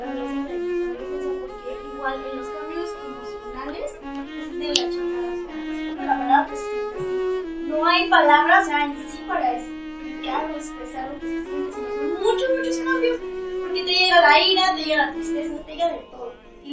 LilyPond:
\new Staff \with { instrumentName = "viola" } { \time 4/4 \tempo 4 = 123 cis'4 f'4 fis'4 gis'4~ | gis'1~ | gis'16 cis'8 dis'8 f'2 dis'8.~ | dis'16 cis'4 gis'4 fis'4 e'8.~ |
e'2~ e'16 dis'4.~ dis'16~ | dis'2. e'8 fis'8 | gis'4 fis'8 e'4. fis'4~ | fis'4 g'8 fis'16 e'16 dis'4 e'4 | }